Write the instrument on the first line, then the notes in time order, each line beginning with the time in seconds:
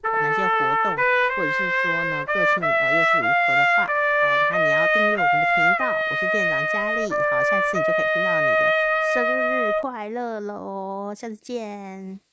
trumpet
0.03 A4
0.97 B4
1.29 C5
2.27 D5
2.61 E5
3.22 F5
3.87 D5
4.52 D#5
5.17 F5
5.79 D#5
7.10 D5
7.74 D#5